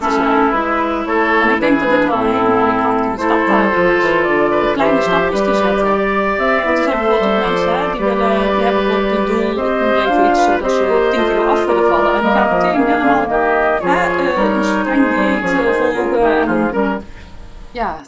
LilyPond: <<
  \new Staff \with { instrumentName = "flute" } { \time 4/4 \tempo 4 = 113 a'4 b'4 cis''4 b'4 | a'2 c''2 | d''4 e''4 d''2 | e''2 d''2~ |
d''2 dis''4 f''4 | dis''2 d''4 dis''4 | f''4 dis''4 cis''2 | c''4 cis''8 c''8 ais'4 gis'8 ais'8 | }
  \new Staff \with { instrumentName = "oboe" } { \time 4/4 e'2 a'4 gis'4 | e'2 a'2~ | a'8 b'8 c''4 b'4 d''4~ | d''4 c''2 b'4~ |
b'2 c''4. b'8 | c''2 ais'2 | gis'4 g'4 gis'4 ais'4 | gis'2~ gis'8 g'8 f'8 ais'8 | }
  \new Staff \with { instrumentName = "clarinet" } { \time 4/4 cis'4 e'2~ e'8 d'8 | c'2 e'4 f'4~ | f'4 g'2.~ | g'8 e'8 a'2 g'4~ |
g'2. f'4 | g'4 f'2 ais4~ | ais2 f'4 dis'4~ | dis'4 cis'8 dis'8 f'8 dis'4 cis'8 | }
  \new Staff \with { instrumentName = "bassoon" } { \time 4/4 a4 gis4 a4 e4 | a,2 a8 g8 f8 e8 | d4 e8 f8 g2 | c'8 b8 a8 g8 f4 g4~ |
g2 c'4 d'4 | c'8 ais8 a4 ais8 gis8 g8 f8 | dis8 d8 dis4 f4 g4 | gis8 g8 f8 dis8 cis8 dis8 f8 g8 | }
>>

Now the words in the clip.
te zijn. En ik denk dat dit wel een hele mooie krachtige stap daarin is. Door kleine stapjes te zetten. Kijk, want er zijn bijvoorbeeld ook mensen hè, die willen, die hebben bijvoorbeeld een doel, ik noem maar even iets, eh, dat ze 10 kilo af willen vallen. En die gaan meteen helemaal hè, uh, een streng dieet uh, volgen. En ja,